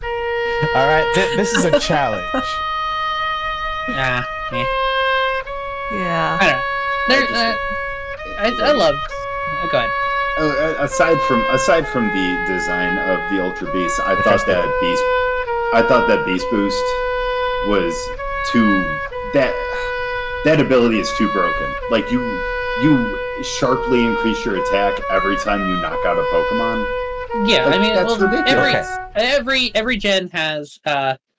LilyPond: \new Staff \with { instrumentName = "oboe" } { \time 4/4 \tempo 4 = 66 ais'2 dis''2~ | dis''4 c''4 cis''2~ | cis''4 dis''4 cis''2 | c''4 gis'2 cis''4 |
b'4 ais'4 b'2 | cis''4 b'2 cis''4 | b'2 ais'4 b'8 cis''8 | dis''8 b'4. ais'4 fis'4 | }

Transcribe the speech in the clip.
All right, th- this is a challenge. ah Yeah. I don't know. There, just- uh, it- I, I love. Uh, go ahead. uh, uh, aside from aside from the design of the Ultra Beast, I Which thought that Beast, I thought that Beast Boost was too that that ability is too broken. Like you you sharply increase your attack every time you knock out a Pokemon. Yeah, I mean, that's well, ridiculous. every every every gen has uh,